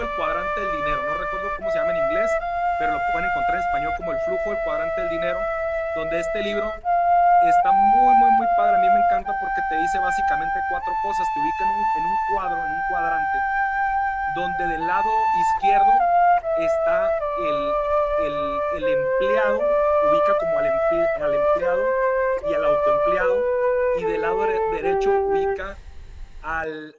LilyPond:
\new Staff \with { instrumentName = "flute" } { \time 4/4 \tempo 4 = 75 d''2 e''4 f''4~ | f''4 e''2.~ | e''8 f''4 g''4 f''4 g''8~ | g''4. a''2 g''8~ |
g''2~ g''8 a''4 g''8 | f''8 e''4 d''2 c''8~ | c''8 d''4 e''4 d''8 c''4 | d''4 b'4 a'4 g'4 | }